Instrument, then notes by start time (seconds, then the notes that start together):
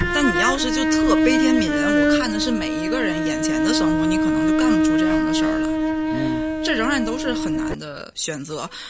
cello
0.00 F4
0.57 D#4
1.67 D4
2.23 D#4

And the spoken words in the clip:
但你要是就特悲天悯人，我看的是每一个人眼前的生活，你可能就干不出这样的事儿来。嗯，这仍然都是很难的选择。